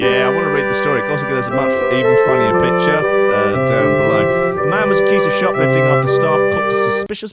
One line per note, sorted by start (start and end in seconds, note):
0.00 1.49 G3
0.00 2.02 G4
0.00 1.52 B4
0.00 1.50 D5
1.50 1.76 C4
1.50 3.00 C5
1.50 2.51 E5
1.78 2.00 B3
2.00 2.25 A3
2.00 3.02 A4
2.26 2.48 G3
2.48 2.99 F3
2.48 3.53 D5
3.00 3.50 G3
3.00 7.06 G4
3.00 3.50 B4
3.53 3.77 C3
3.53 4.55 C5
3.53 4.53 E5
3.77 4.02 D3
4.03 4.28 E3
4.28 4.54 F3
4.55 5.55 G3
4.55 5.56 B4
4.55 5.53 D5
5.53 6.05 C3
5.53 6.03 C5
5.53 6.04 E5
6.03 7.06 G3
6.03 6.53 B4
6.03 7.06 D5
6.55 7.05 A#4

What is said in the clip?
Yeah, I want to read the story. Also, there's a much even funnier picture uh, down below. A man was accused of shoplifting after staff clocked a suspicious